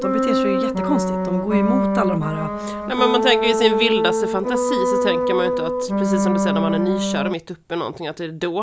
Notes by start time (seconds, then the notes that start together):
0.00 C4
0.73 F#3
1.48 G3
2.19 G#3
2.96 A3
4.41 B3
5.87 G3